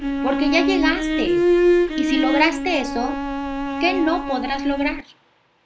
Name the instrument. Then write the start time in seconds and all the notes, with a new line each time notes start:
viola
0.00 C#4
0.95 D#4
1.25 F4
1.89 D#4
2.48 C#4